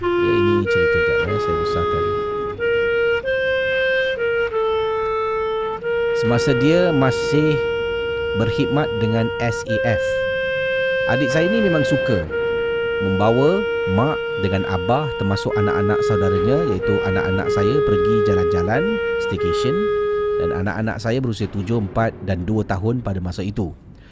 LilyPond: \new Staff \with { instrumentName = "clarinet" } { \time 4/4 \tempo 4 = 93 f'4 ais'4 gis'2 | ais'4 c''4. ais'8 a'4~ | a'4 ais'2.~ | ais'2. c''4~ |
c''2. ais'4~ | ais'1 | gis'2 ais'4 gis'4~ | gis'4 ais'4 gis'2 | }